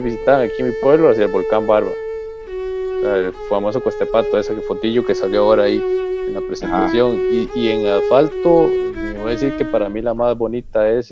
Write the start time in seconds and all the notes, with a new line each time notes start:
0.00 A4
2.47 F#4
3.33 G#4
4.93 F#4
6.63 E4
7.03 F#4
7.48 G#4
8.30 F#4
8.94 E4
9.16 D#4